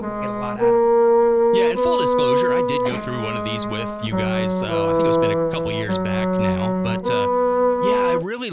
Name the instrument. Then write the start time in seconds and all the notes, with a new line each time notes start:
bassoon
0.00 G#3
0.58 A#3
1.73 B3
2.90 G#3
4.10 F#3
4.67 E3
5.87 F#3
7.02 B3